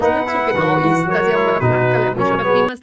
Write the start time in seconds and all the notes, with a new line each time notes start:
0.00 B3 D#4 B4 F#5
0.26 E4
0.54 D#3 F#4
0.81 E3
1.05 F#3 A#4 C#5
1.35 E4
1.60 B2 D#4 F#4 B4
2.16 F#3 C#4 A#4 C#5
2.43 B3 G#4